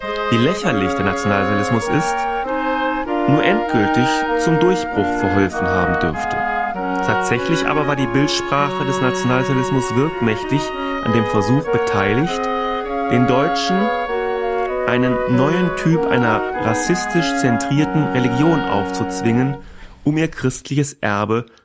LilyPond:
<<
  \new Staff \with { instrumentName = "flute" } { \time 4/4 \tempo 4 = 98 dis''4 f''2 g''4 | gis''4 f''4 g''4 f''4~ | f''4 dis''4 f''4 fis''4 | gis''2 ais''2~ |
ais''2 gis''4 fis''4~ | fis''4 f''2 fis''8 f''8 | dis''4 cis''4 fis''2 | f''4 fis''2. | }
  \new Staff \with { instrumentName = "oboe" } { \time 4/4 c''4 cis''2. | c''4 ais'2.~ | ais'8 gis'8 fis'4 gis'4 ais'4 | b'8 cis''16 dis''16 cis''2.~ |
cis''4 dis''2 cis''4 | dis''4 cis''2.~ | cis''8 b'4. ais'4 gis'4~ | gis'4 ais'2. | }
  \new Staff \with { instrumentName = "clarinet" } { \time 4/4 gis'2. ais'4 | dis'4 f'4 dis'2 | d'4 ais4 b4 cis'8 fis'8~ | fis'4 f'4 fis'2~ |
fis'2 gis'4 ais'4 | gis'2. fis'4~ | fis'2 cis'8 fis'8 dis'8 b8 | cis'1 | }
  \new Staff \with { instrumentName = "bassoon" } { \time 4/4 gis4 cis'4 c'4 ais4 | c'4 d'4 dis'4 ais4 | ais,4 dis4 gis4 fis4 | cis'4 cis4 fis2 |
fis'8 f'8 dis'8 cis'8 b4 ais4 | c'4 cis'4. b8 ais4 | b4 fis8 gis8 ais8 dis'8 b8 gis8 | cis'8 cis8 fis2. | }
>>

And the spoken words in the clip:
wie lächerlich der Nationalsozialismus ist, nur endgültig zum Durchbruch verholfen haben dürfte. Tatsächlich aber war die Bildsprache des Nationalsozialismus wirkmächtig an dem Versuch beteiligt, den Deutschen einen neuen Typ einer rassistisch zentrierten Religion aufzuzwingen, um ihr christliches Erbe